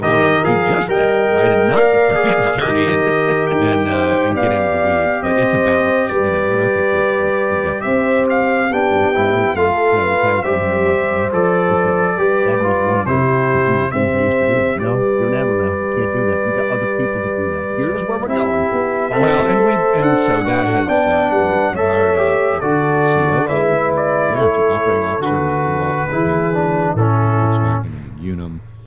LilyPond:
<<
  \new Staff \with { instrumentName = "trumpet" } { \time 4/4 \tempo 4 = 69 dis''8 f''8 g''4 f''4 dis''4 | g''4 f''4 dis''4 d''4~ | d''4 e''8 f''8 g''4 f''4 | e''4 d''2 c''4 |
e''4 d''2.~ | d''4 e''2 fis''4 | g''8 fis''8 e''4 d''4 e''8 d''8 | cis''4 b'2 a'4 | }
  \new Staff \with { instrumentName = "horn" } { \time 4/4 ais'4 dis''4 d''4 ais'4~ | ais'8 c''8 d''4 c''4 b'4~ | b'4 c''4 g'4 a'8 b'8 | c''2 b'4 g'4 |
c''4 b'2.~ | b'4 g'4 c''4. b'16 a'16 | d''8 b'8 cis''4 a'4 b'4 | a'2 gis'4 e'4 | }
  \new Staff \with { instrumentName = "trombone" } { \time 4/4 g'8 gis'8 ais'4. gis'8 g'4~ | g'1~ | g'2 d'8 e'8 f'4 | g'4 a'4 g'8 f'8 e'4 |
g'1~ | g'4 e'4 a'4. fis'8 | d'4 a'8 g'8 fis'4 e'4~ | e'4 fis'4 e'8 d'8 cis'4 | }
  \new Staff \with { instrumentName = "tuba" } { \time 4/4 dis8 f8 g8 gis8 ais4 dis4 | dis'4 b4 c'4 g4~ | g4 c'4 b4 a4 | g4 f4 g4 c4 |
c'4 g2.~ | g4 c'8 b8 c'8 a8 d'4 | b8 g8 a4 d4 gis4 | a4 d4 e4 a,4 | }
>>